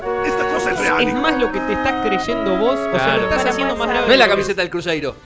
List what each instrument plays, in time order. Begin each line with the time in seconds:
0.00 bassoon A#3, clarinet F#4, oboe C#5, flute F#5
0.74 bassoon B3, clarinet D#4, oboe B4
1.16 oboe C#5
1.49 bassoon C4, oboe D#5, flute G#5
1.86 flute F#5
2.25 bassoon C#4, clarinet E4, flute E5
2.64 clarinet G#4, oboe C#5
3.01 bassoon F#3, clarinet A4, flute D#5
3.75 bassoon G#3, clarinet G#4, oboe C5
4.12 clarinet F#4